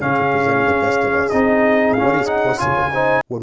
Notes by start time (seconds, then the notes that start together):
0.00 C#3 C#4 G#4 F5
0.66 C#4
1.29 C4 D#4 D#5
1.93 C#4 F5
2.25 D#4 F#5
2.57 C#3 F4 C#5 G#5
2.93 D#4 C5